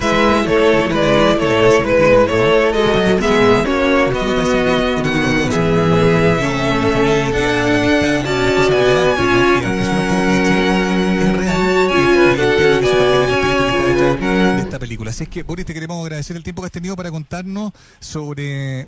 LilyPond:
<<
  \new Staff \with { instrumentName = "violin" } { \time 4/4 \tempo 4 = 131 e''4 cis''4 d''4 cis''4 | b'4 cis''4 dis''4 e''4 | cis''4 dis''2 fis''4 | e''1 |
fis''2 a''4 gis''4~ | gis''4 fis''2.~ | fis''4 a''4 gis''4 fis''4 | gis''2. fis''4 | }
  \new Staff \with { instrumentName = "violin" } { \time 4/4 b'4 a'4 b'4 a'4 | b'4 a'2 gis'4 | fis'1 | gis'2 a'2~ |
a'2 d''2 | cis''4 ais'2.~ | ais'4 cis''4. b'8 a'4 | d''4 cis''4. b'8 ais'4 | }
  \new Staff \with { instrumentName = "viola" } { \time 4/4 e'1~ | e'2 fis'4 b4 | cis'4 b2.~ | b2 cis'2 |
d'2 fis'2 | f'4 cis'2.~ | cis'4 fis'4 f'4 fis'4~ | fis'2 f'4 cis'4 | }
  \new Staff \with { instrumentName = "cello" } { \time 4/4 gis4 a4 gis4 a4 | gis4 a4 gis8 fis8 gis4 | ais4 b2 dis4 | e2 a2 |
d'2 cis'4 b4 | cis'4 fis2.~ | fis2 cis'4 d'8 cis'8 | b4 cis'4 cis4 fis4 | }
>>